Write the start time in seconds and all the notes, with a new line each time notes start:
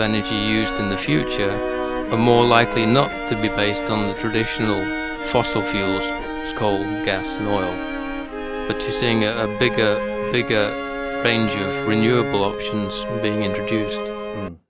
0.00 A#3 C#4 C#5 F#5
1.03 B3 D#4 F#4 D#5
2.05 G#3 B4 F5
3.10 A#3 D4 A#4
4.15 D#4 F#5
5.15 A#3 D4 F5
6.20 D#4 G5
7.24 C#4
8.26 C4 G#4
8.32 G#5
9.32 G#3 G#4 C5
10.34 C#4 C#5 F5
11.39 C#3
12.42 G#3 C5 D#5